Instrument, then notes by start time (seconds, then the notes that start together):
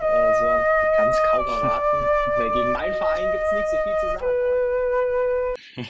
flute
0.00 D#5
1.38 D5
2.78 D#5
4.20 B4